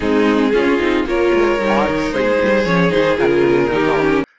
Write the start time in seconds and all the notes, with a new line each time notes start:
0.00 G#3 C4 D#4 G#4
0.52 C#4 F4
0.79 C4 D#4
1.05 A#3 F4 A#4 C#5
1.34 G#3
1.58 G3 D#4
1.87 D#3
2.11 G#3 G#4 C5
2.41 G3
2.65 F3 C#4 C#5
2.89 D#3 D#4 C5
3.16 C#3 F4 A#4
3.69 D#3 D#4 G4
3.99 C#4